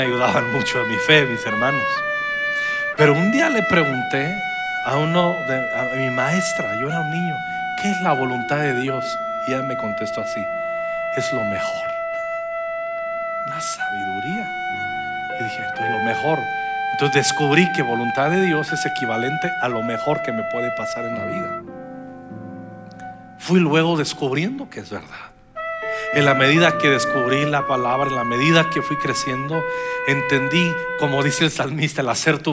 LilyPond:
\new Staff \with { instrumentName = "trumpet" } { \time 4/4 \tempo 4 = 61 b'4. cis''8 d''4 e''4 | fis''4 e''2 fis''4~ | fis''4 e''2.~ | e''2 fis''2 |
g''2. fis''4 | e''2 fis''2~ | fis''2 e''4 d''4 | cis''2 b'2 | }